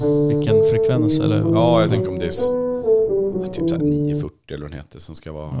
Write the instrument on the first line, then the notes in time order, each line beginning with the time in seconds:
tuba
0.00 D3
0.47 A3
0.94 D#3
1.42 E3
1.89 F#3
2.37 B3
2.83 A3
3.08 G3
3.32 F#3
3.57 E3
3.77 D3